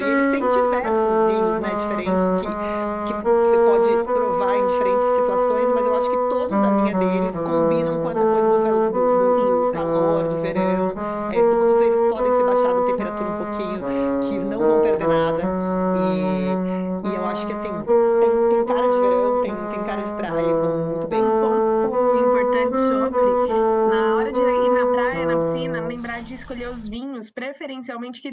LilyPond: \new Staff \with { instrumentName = "bassoon" } { \time 4/4 \tempo 4 = 74 cis'8 b8 a4 gis8 fis8 gis4 | ais4 b2. | g8 fis8 e4 a4 b4 | e4 fis8 gis8 ais4 b4 |
gis4 cis4 dis8 e8 fis4~ | fis4 gis4 ais4 b4 | gis4 e4 a4 b4 | c'8 b8 a4 b4 e4 | }